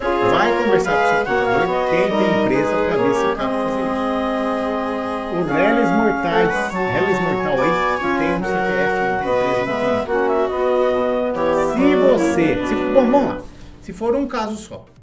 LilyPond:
<<
  \new Staff \with { instrumentName = "clarinet" } { \time 4/4 \tempo 4 = 143 cis''2 f''4 fis''8 f''8 | dis''2 b'4 cis''4 | dis''1~ | dis''4 f''2 fis''4 |
a''4. gis''2~ gis''8 | fis''2 dis''4 e''4 | fis''8 e''8 dis''2 cis''8 d''16 e''16 | d''4 cis''8 b'2~ b'8 | }
  \new Staff \with { instrumentName = "viola" } { \time 4/4 gis'4 ais'4 b'4 cis''4~ | cis''8 b'8 ais'4 gis'4. g'8 | gis'1~ | gis'2. a'8 b'8 |
cis''2 d''4 cis''8 b'8 | ais'2 b'2 | fis'2. g'4 | fis'4 e'8 d'2~ d'8 | }
  \new Staff \with { instrumentName = "saxophone" } { \time 4/4 f'4. fis'8 gis'4 fis'4~ | fis'4 dis'2 cis'4 | c'1~ | c'4 cis'2. |
fis'2. f'4 | fis'2. b4 | cis'4 b2.~ | b8 gis8 ais4 fis2 | }
  \new Staff \with { instrumentName = "bassoon" } { \time 4/4 cis'8 c'8 ais4 gis4 ais4 | b4 g4 gis4 ais4 | gis1~ | gis4 cis'2 a8 gis8 |
fis8 gis8 fis4 b4 cis'4 | fis2 b4 gis4 | ais4 b4 b,4 e4 | fis4 fis,4 b,2 | }
>>